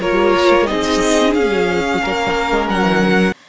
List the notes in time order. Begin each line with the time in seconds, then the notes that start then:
0.00 A#3 F4 A#4 C#5
0.66 C4 D#4 G#4 D#5
1.34 C#4 F5
2.01 A#3 A#4
2.68 F#3 F#5